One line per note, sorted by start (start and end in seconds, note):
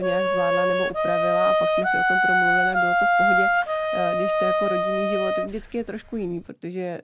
0.00 0.91 C#5
0.93 1.83 D#5
1.83 2.74 F#5
2.74 3.64 F5
3.65 5.47 D#5